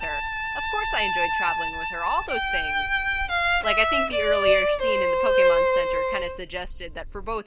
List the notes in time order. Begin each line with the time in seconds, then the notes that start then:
0.00 A5
2.28 G5
3.28 F5
3.63 E5
4.11 D5
4.79 C5